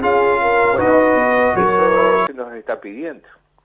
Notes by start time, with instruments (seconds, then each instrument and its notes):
0.00 tuba C#4, trombone F4, horn G#4, trumpet F5
0.41 horn A#4
0.77 tuba D#4, trombone F#4, horn B4, trumpet D#5
1.15 tuba B3
1.55 tuba F#3, horn A#4, trumpet C#5
1.94 trombone E4